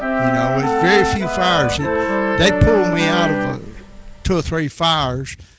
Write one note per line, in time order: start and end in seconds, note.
0.00 1.20 C4
0.00 0.60 C4
0.00 0.59 G4
0.00 0.58 E5
0.58 1.19 A3
0.58 1.19 A4
0.58 1.17 F#5
1.19 1.79 G#3
1.19 1.79 B3
1.19 1.77 B4
1.19 1.48 E5
1.48 1.77 D5
1.77 2.07 A3
1.77 2.38 E4
1.77 2.96 A4
1.77 2.40 C5
2.07 2.36 G3
2.39 2.96 F#3
2.39 3.58 D4
2.39 2.96 D5
2.96 3.55 G3
2.96 3.58 G4
2.96 3.56 B4